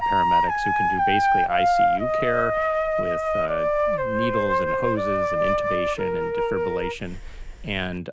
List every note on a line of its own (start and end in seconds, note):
0.00 0.48 A#5
0.48 0.98 G#5
0.98 1.48 G5
1.48 1.98 F5
1.98 3.48 D#5
3.48 3.97 D5
3.97 4.96 C5
4.96 5.96 D5
5.97 6.97 A#4